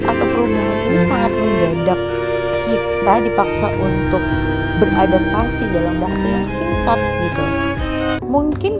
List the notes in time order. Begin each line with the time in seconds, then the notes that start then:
0.00 C4 E4 G4 C5
0.44 A3 A4
0.86 F3 F4
1.07 G3 A#4
1.30 A3 C5
1.70 A#3 A#4 D5
3.42 D#3 D#4 D#5
3.80 G5
5.59 D#4
6.04 G3 A#5
6.46 G#3 C5 G#5
7.32 C#4 E4 C#5
7.77 C4 D#4 D#5
7.98 F#5